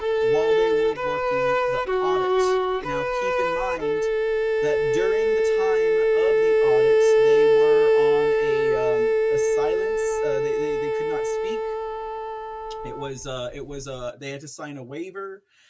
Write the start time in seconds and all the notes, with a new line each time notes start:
0.00 A4
0.96 B4
1.86 F#4
2.84 B4
3.80 A4